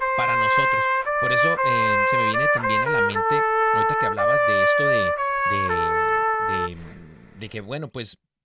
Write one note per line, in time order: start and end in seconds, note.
0.00 1.03 C5
1.05 1.57 D5
1.57 2.33 C5
2.33 2.59 D5
2.62 2.85 C5
2.85 3.11 A#4
3.14 4.17 A4
4.17 5.17 D5
5.17 5.68 C#5
5.68 6.72 A4